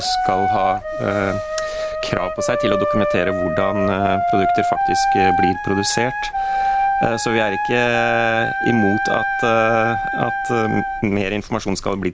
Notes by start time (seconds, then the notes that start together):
0.00 F#5
0.80 D#5
2.37 D5
3.14 D#5
3.97 F5
4.75 G5
5.51 G#5
6.32 G5
7.09 G#5
7.91 G5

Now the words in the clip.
skal ha eh, krav på seg til å dokumentere hvordan produkter faktisk blir produsert. Så vi er ikke imot at, at, mer informasjon skal bli